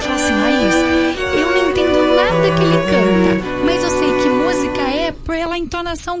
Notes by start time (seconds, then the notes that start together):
0.00 B3 D4 D5 G5
0.59 E4
1.14 A#3 F#4 C#5 F#5
1.71 B3 B4 D5
2.25 E3 G4 C#5
2.84 F#3 F#4 A#4
3.12 E4
3.38 B2 D4 F#4 B4